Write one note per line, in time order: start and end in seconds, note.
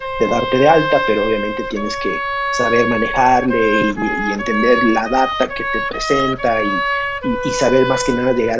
0.00 1.73 C5
1.75 3.48 C#5
3.48 3.92 C5
3.96 4.38 G#4
4.38 5.03 C#5
5.04 5.48 D#5
5.48 5.92 C#5
5.92 6.36 D#5
6.37 7.21 C#5
7.21 8.53 B4